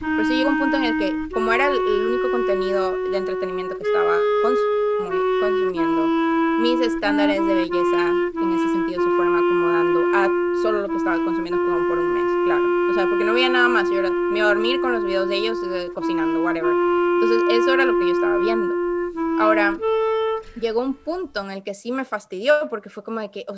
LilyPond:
\new Staff \with { instrumentName = "clarinet" } { \time 4/4 \tempo 4 = 94 dis'2 fis'2~ | fis'2 gis'2 | fis'4 e'2 d'8 e'8 | f'4 e'4 f'2~ |
f'4 e'4 f'2~ | f'1~ | f'4 e'4 f'2~ | f'2 e'4 a'4 | }